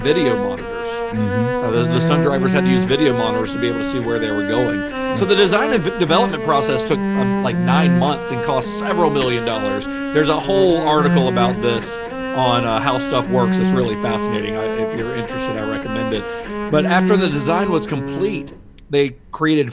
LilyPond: \new Staff \with { instrumentName = "cello" } { \time 4/4 \tempo 4 = 104 b4 ais4 b4 e4 | fis4 b4 cis'4 d'4~ | d'8 c'8 ais8 a8 ais8 g8 a4 | g4 f4 ais4 gis4 |
ais8 c'8 cis'4 cis8 dis8 f8 fis8 | gis8 ais8 c'4 cis'4 fis4 | gis4 a4 ais8 c'8 cis'8 c'8 | ais8 gis8 fis4 gis4 cis4 | }